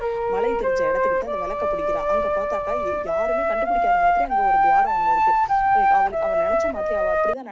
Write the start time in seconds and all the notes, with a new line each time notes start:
0.00 A#4
0.62 C5
1.26 D5
3.05 E5
3.65 F5
4.28 G5
4.85 A5
5.48 G5
6.11 E5
6.73 D#5